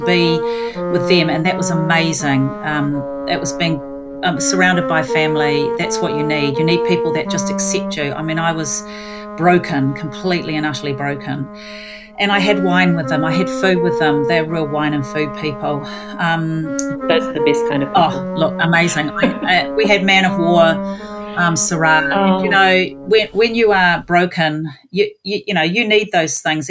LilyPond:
\new Staff \with { instrumentName = "bassoon" } { \time 4/4 \tempo 4 = 83 ais4 f4 fis4 gis4 | cis2 cis'8 c'8 ais4 | a4 ais4 g4 gis4~ | gis1~ |
gis4 cis'4 c'4 ais4 | gis2. cis'8 c'8 | ais8 gis8 fis4 gis4 cis4 | g4 gis4 cis2 | }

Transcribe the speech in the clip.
be with them, and that was amazing. Um, it was being um, surrounded by family. That's what you need. You need people that just accept you. I mean, I was broken, completely and utterly broken. And I had wine with them. I had food with them. They're real wine and food people. Um, Those are the best kind of oh, people. Oh, look, amazing. I, I, we had Man of War um, Syrah. Oh. You know, when when you are broken, you, you you know you need those things,